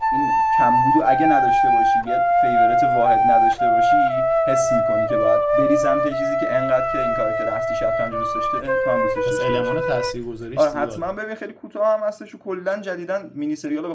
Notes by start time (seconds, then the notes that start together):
0.00 A5
1.02 G5
2.05 F5
3.03 G5
3.58 F5
4.09 E5
5.08 D5
6.10 E5
8.11 D5
8.66 C5
9.14 B4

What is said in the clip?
این کمبودو اگه نداشته باشی یه favorite واحد نداشته باشی حس می‌کنی که باید بری سمت چیزی که انقدر که این کاراکتر اصلی شطرنج دوست داشته تو هم دوستش داشته المان تاثیرگذاریش آره حتما ببین خیلی کوتاه هم هستش و کلا جدیدن مینی سریال به